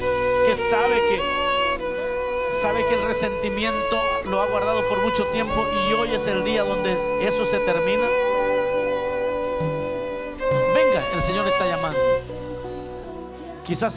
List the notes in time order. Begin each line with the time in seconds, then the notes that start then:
0.00 B4
0.57 A#4
1.17 C#5
1.79 B4
3.62 C#5
4.25 B4
5.46 C#5
6.07 B4
10.39 C5
10.99 C#5
11.91 C5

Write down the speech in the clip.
Que sabe que sabe que el resentimiento lo ha guardado por mucho tiempo y hoy es el día donde eso se termina. Venga, el Señor está llamando. Quizás